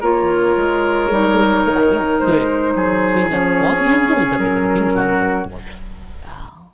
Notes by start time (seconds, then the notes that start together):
0.00 A#3 F4 A#4 C#5
0.56 G#3
1.10 G3 D#4
1.65 D#3
2.19 G#3 C5
2.75 F#3 G#4
3.29 F3 C#4 C#5
3.84 C#3
4.37 F#3 A#4
4.94 F#4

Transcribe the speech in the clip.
嗯，又能够一呼百应。对。嗯。所以呢，王天纵的给他的兵权给他夺了。啊。